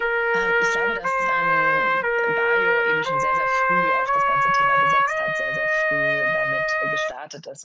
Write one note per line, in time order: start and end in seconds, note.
0.00 1.02 A#4
1.03 2.02 C5
2.02 3.04 A#4
3.05 4.06 C5
4.06 5.07 C#5
5.07 7.10 D#5